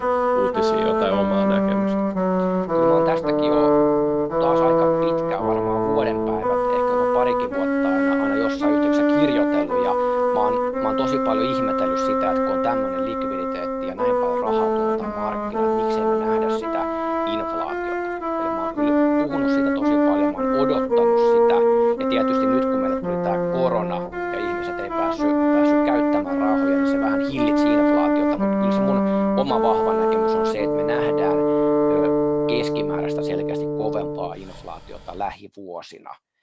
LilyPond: \new Staff \with { instrumentName = "bassoon" } { \time 4/4 \tempo 4 = 56 b8 a8 g4 fis8 e8 d4 | e4 a,4 b4 cis'4 | d'4 b4 c'2~ | c'4 b8 a8 gis8 a4 e'8~ |
e'8 f'8 e'8 d'8 cis'8 d'8 c'8 ais8~ | ais8 c'4 f4 f'8. e'16 d'8~ | d'8 cis'4 d'4 g4 a8~ | a8 d2.~ d8 | }